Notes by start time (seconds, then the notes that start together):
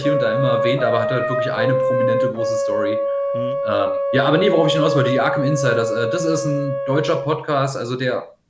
0.00 C#5
0.78 D#5
1.56 C5
2.34 C#5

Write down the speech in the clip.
hier und da immer erwähnt, aber hat halt wirklich eine prominente große Story. Mhm. Ähm, ja, aber nee, worauf ich hinaus wollte, die Arkham Insiders, äh, das ist ein deutscher Podcast, also der,